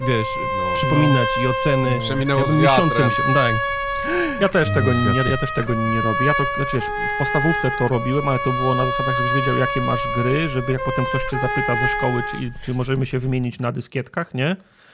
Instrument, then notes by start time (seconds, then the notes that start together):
oboe
0.00 C5
2.24 C#5
4.53 D#5
5.66 C#5
6.78 G#4
7.91 C#5
10.77 C5
11.32 G#4